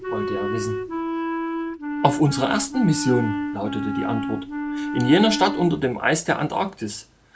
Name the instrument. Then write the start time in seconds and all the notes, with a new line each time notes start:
clarinet
0.00 F#4
0.86 E4
1.77 D4
2.22 C#4
2.69 D4
3.59 C#4
4.46 D4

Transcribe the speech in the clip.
wollte er wissen. Auf unserer ersten Mission, lautete die Antwort. In jener Stadt unter dem Eis der Antarktis.